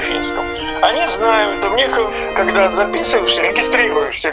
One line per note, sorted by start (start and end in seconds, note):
0.00 0.58 D4
0.00 0.56 F4
0.00 1.75 A#4
0.00 0.60 F5
0.56 1.14 D#4
0.56 1.18 D#4
0.56 1.18 G5
1.16 1.76 D4
1.16 1.74 F4
1.16 1.76 F5
1.75 2.06 C4
1.75 2.33 G4
1.75 3.21 C5
1.75 2.93 D#5
2.06 2.34 A#3
2.33 2.92 A3
2.33 3.49 F4
2.92 3.51 A#3
2.92 3.51 D5
3.22 3.80 A#4
3.49 4.09 C4
3.49 4.07 D#4
3.49 4.09 D#5
3.80 4.09 A4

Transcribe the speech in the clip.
финском? Они знают, у них, когда записываешься, регистрируешься,